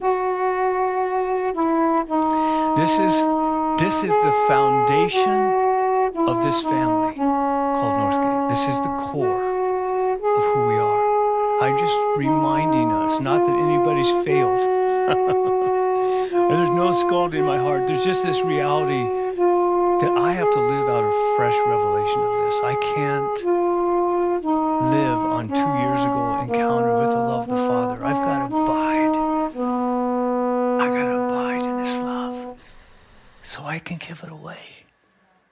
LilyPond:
\new Staff \with { instrumentName = "saxophone" } { \time 4/4 \tempo 4 = 59 fis'4. e'8 dis'2 | gis'4 fis'4 e'8 dis'8 cis'4~ | cis'4 fis'4 gis'2 | dis'4 f'4 fis'2 |
f'4 fis'2 f'4 | gis'2. f'4 | dis'4 cis'4 ais4 b8 cis'8 | dis'4 b2. | }